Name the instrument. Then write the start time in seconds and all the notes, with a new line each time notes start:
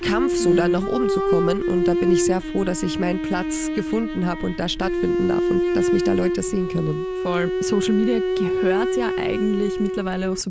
viola
0.00 F4
0.80 G4
1.60 F4
2.39 D#4
4.79 F4
6.39 F#4